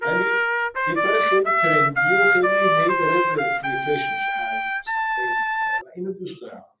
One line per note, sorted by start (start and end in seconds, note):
0.01 0.73 A#4
0.75 0.95 C5
0.95 1.43 D5
1.44 1.93 E5
1.95 2.42 F5
2.42 2.88 D5
2.88 3.37 C5
3.37 3.61 F5
3.62 4.83 G5
4.85 5.81 A5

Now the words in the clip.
ولی یه کار خیلی ترندی و خیلی هی داره به ریفرش میشه هر روز. خیلی. و اینو دوست دارم.